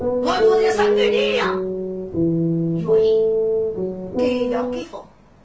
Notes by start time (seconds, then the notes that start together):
0.00 B3
0.37 A3
0.73 G#3
1.40 F#3
2.13 E3
2.86 A3
3.76 F#3
4.15 B3